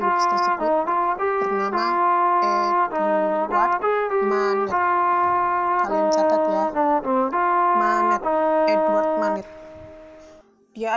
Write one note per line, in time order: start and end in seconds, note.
0.00 0.59 F4
0.59 0.86 D#4
0.86 1.16 F4
1.18 1.72 G4
1.72 2.90 F4
2.90 3.49 D#4
3.51 3.80 F4
3.82 4.10 G#4
4.10 4.69 G4
4.71 5.88 F4
5.88 6.73 D#4
6.73 7.02 D4
7.03 7.32 C4
7.32 8.20 F4
8.23 9.41 D#4